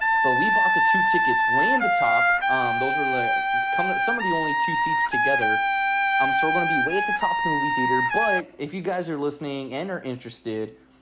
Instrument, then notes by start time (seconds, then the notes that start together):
trumpet
0.00 A5
1.79 F5
2.41 G5
4.19 A#5
5.10 G#5
5.41 G5
6.89 G#5
7.20 A#5
8.09 G#5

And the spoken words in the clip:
But we bought the two tickets way in the top. Um, those were like some of the only two seats together. Um, so we're going to be way at the top of the movie theater. But if you guys are listening and are interested,